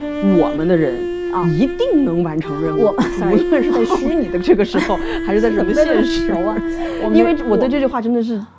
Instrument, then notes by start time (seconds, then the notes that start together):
viola
0.00 D4
0.58 F4
2.42 G4
3.01 F4
4.78 E4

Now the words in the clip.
我们的人啊一定能完成任务，我无论是在虚拟的这个时候，还是在什么现实啊？因为我对这句话真的是